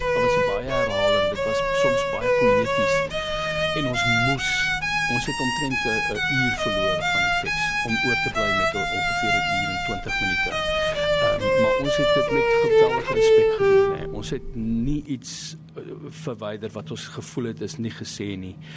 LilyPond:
\new Staff \with { instrumentName = "violin" } { \time 4/4 \tempo 4 = 137 b'4. cis''8 d''4 cis''4~ | cis''4 b'4 cis''4 dis''4~ | dis''4 f''4 fis''4 gis''4 | ais''4 gis''4 fis''4 dis''4 |
f''4 gis''4 g''4 e''4 | f''2. g''4 | dis''4 d''4 c''4 d''4 | ais'4 a'8 ais'16 c''16 a'4 g'4 | }